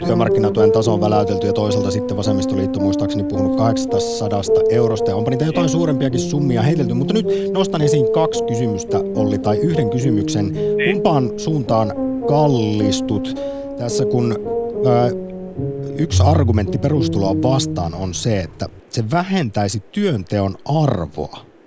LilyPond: \new Staff \with { instrumentName = "tuba" } { \time 4/4 \tempo 4 = 108 f8 g8 a8 f8 ais4 b4 | c'4 d'4 c'4 ais4 | a4 ais4 c'4 f4~ | f4 g4 a4 ais4 |
g8 c'8 gis8 ais8 dis4 gis4~ | gis4 cis'8 c'8 ais4 c'4 | cis'4 gis4 ais8 gis8 fis4 | cis4 fis,4 fis8 e8 dis4 | }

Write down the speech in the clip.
työmarkkinatuen tason väläytelty ja toisaalta sitten vasemmistoliitto muistaakseni puhunut 800 eurosta. Ja onpa niitä jotain suurempiakin summia heitelty, mutta nyt nostan esiin kaksi kysymystä, Olli, tai yhden kysymyksen. Niin. Kumpaan suuntaan kallistut tässä, kun yksi argumentti perustuloa vastaan on se, että se vähentäisi työnteon arvoa,